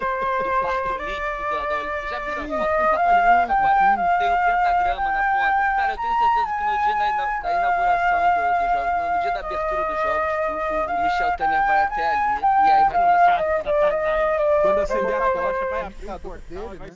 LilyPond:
\new Staff \with { instrumentName = "flute" } { \time 4/4 \tempo 4 = 121 c''2 d''2~ | d''4 dis''4 f''4 g''4 | f''2 g''2 | ais''4 gis''2 f''4~ |
f''2. dis''4~ | dis''2 f''4 g''4 | gis''4 g''4 f''4 dis''8 d''8 | dis''4 d''4 c''2 | }